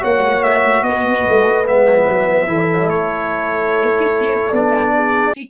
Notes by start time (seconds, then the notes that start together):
0.00 A#3 F#4 C#5 F#5
0.43 E5
0.82 B3 B4 D#5
1.28 A3
1.66 G#3 B3 E5
2.08 F#3
2.47 E3 E4 A4
2.87 A3 C#5
4.52 B3 D4 D5
4.95 G#4